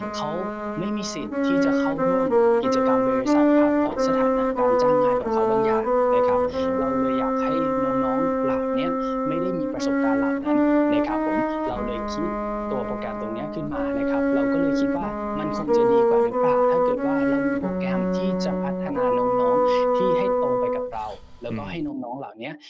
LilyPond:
\new Staff \with { instrumentName = "bassoon" } { \time 4/4 \tempo 4 = 92 gis2 cis'4 c'8 ais8 | c'4 d'4 c'4 b4 | a4 b4 c'2~ | c'2. cis'4 |
d'4 dis'4 gis2~ | gis4 cis'2 gis4 | ais4 b4 cis'4 fis4~ | fis4 b2. | }